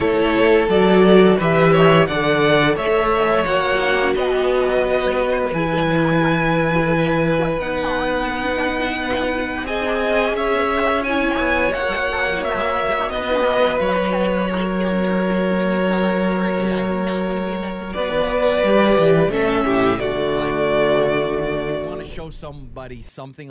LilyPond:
<<
  \new Staff \with { instrumentName = "violin" } { \time 4/4 \tempo 4 = 87 cis''4 d''4 e''4 fis''4 | e''4 fis''4 dis''2 | gis''2. fis''4~ | fis''2 gis''4 e''4 |
gis''4 fis''4 e''4 dis''4 | cis''1~ | cis''2 d''2 | e''4 d''2. | }
  \new Staff \with { instrumentName = "violin" } { \time 4/4 a'2 b'8 cis''8 d''4 | cis''2 b'2~ | b'1~ | b'2 dis''4 cis''4~ |
cis''2. b'4~ | b'4 ais'2.~ | ais'2 b'2 | a'8 g'8 fis'2. | }
  \new Staff \with { instrumentName = "viola" } { \time 4/4 e'4 fis'4 g'4 a'4~ | a'4 fis'2. | e'2. dis'4~ | dis'2 gis'2 |
e'4 fis'2.~ | fis'1~ | fis'2. g'4 | cis'4 a2. | }
  \new Staff \with { instrumentName = "cello" } { \time 4/4 a4 fis4 e4 d4 | a4 ais4 b2 | e2. b4~ | b2 c'4 cis'4~ |
cis'8 b8 ais2 b4 | fis1~ | fis2 b4 g8 e8 | a8 a,8 d2. | }
>>